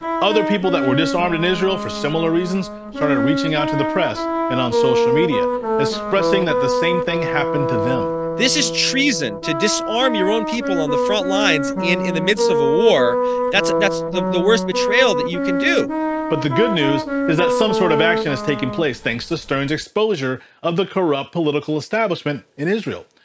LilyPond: \new Staff \with { instrumentName = "bassoon" } { \time 4/4 \tempo 4 = 102 e'8 dis'8 cis'4 gis2~ | gis4 cis'4 dis'4 e'4 | ais4 b8 a8 gis8 e8 b4 | e1 |
e'4 dis'4 cis'8 b8 cis'4 | fis4 ais4 b4 e4 | fis4 b4 cis'4 dis'4 | e'8 dis'8 cis'8 b8 a4 gis4 | }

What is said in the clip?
other people that were disarmed in Israel for similar reasons started reaching out to the press and on social media expressing that the same thing happened to them this is mm-hmm. treason to disarm your own people on the front lines in in the midst of a war. That's that's the, the worst betrayal that you can do. But the good news is that some sort of action is taking place thanks to Stern's exposure of the corrupt political establishment in Israel.